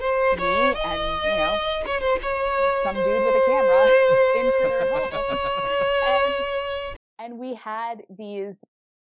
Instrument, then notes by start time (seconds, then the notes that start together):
violin
0.00 C5
0.38 C#5
0.74 D#5
1.86 C#5
2.00 C5
2.22 C#5
2.94 C5
5.11 C#5